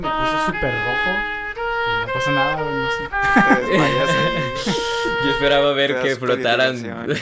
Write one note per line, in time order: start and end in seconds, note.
0.02 0.52 D#4
0.52 1.55 G#4
1.56 2.07 A#4
2.07 2.56 C5
2.56 3.08 A#4
3.11 3.61 G4
3.61 4.64 C5
4.67 5.67 A#4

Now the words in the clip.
Me puse súper rojo y no pasó nada, güey. No sé. Te desmayas ahí. Yo esperaba ver que flotaran